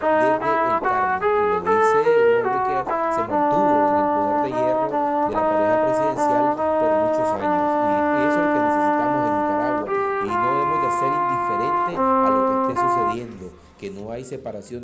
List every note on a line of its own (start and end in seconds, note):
0.01 0.40 D#4
0.40 0.81 E4
0.84 1.21 F#4
1.21 1.62 G#4
1.65 2.03 A4
2.03 2.43 A#4
2.43 2.84 F#4
2.89 3.29 E4
3.29 4.50 D4
4.50 4.91 D#4
4.91 5.32 D4
5.34 6.16 D#4
6.16 6.56 D4
6.56 7.38 D#4
7.39 9.86 D4
9.86 10.27 G4
10.28 11.92 F4
11.95 12.75 C4
12.75 13.16 F4